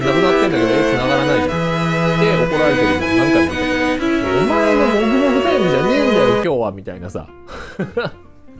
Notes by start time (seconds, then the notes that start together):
0.00 C4 E4 G4 E5
0.25 B3
0.50 A3 C5 F#5
0.98 B3 D#4 B4
1.48 E3 G#4 E5
2.51 B3 D#4 F#5
2.98 E4 G#5
3.47 B3 D#4 F#5
3.98 C#4 E4 E5
4.23 F#4 A#4
4.47 G#3 G#4 B4
4.96 A#3 F#4 C#5
5.46 B3 D#5
5.71 B4
5.93 G#3 G#4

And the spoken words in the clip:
なくなってんだけど、え、繋がらないじゃんって。って怒られてるのを何回も見たことがある。お前のもぐもぐタイムじゃねえんだよ、今日は、みたいなさ。